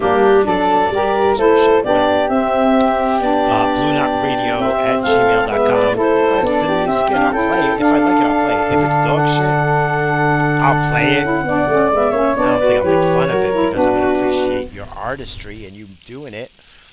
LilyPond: <<
  \new Staff \with { instrumentName = "clarinet" } { \time 4/4 \tempo 4 = 131 g'4 d''2 c''4 | d''4 e''2 d''4~ | d''2 e''4 f''4 | e''8 d''8 c''4 d''4 e''8 f''8 |
g''4 f''2. | fis''1~ | fis''2 e''4 d''4 | cis''2 b'2 | }
  \new Staff \with { instrumentName = "flute" } { \time 4/4 d'4 a'4 ais'4 a'4 | g'1~ | g'2. a'4 | b'4 a'4. g'4. |
a'1~ | a'1~ | a'4 d''4. cis''4 b'8~ | b'4 ais'4 fis'2 | }
  \new Staff \with { instrumentName = "saxophone" } { \time 4/4 ais4 d'4 g'4 e'4 | d'4 c'2 d'4~ | d'2 c'2 | b4 e'4 d'4 c'8 d'8 |
e'4 d'2.~ | d'1~ | d'8 e'8 d'8 cis'8 b8 cis'8 d'8 fis'8 | g'4 fis'8 e'8 d'2 | }
  \new Staff \with { instrumentName = "tuba" } { \time 4/4 g4 fis4 g4 a4 | b4 c'2 b4~ | b2 c'4 a4 | gis4 a4 b4 c'4 |
cis'4 d'2 d4~ | d1 | d'8 cis'8 b8 a8 gis8 ais8 b4 | e4 fis4 b2 | }
>>